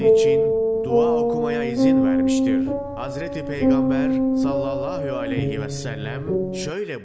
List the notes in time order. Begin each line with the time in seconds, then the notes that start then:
0.00 A3
0.88 A#3
1.76 C4
2.66 C#4
3.60 C4
4.46 C#4
5.36 C#3
6.27 F#3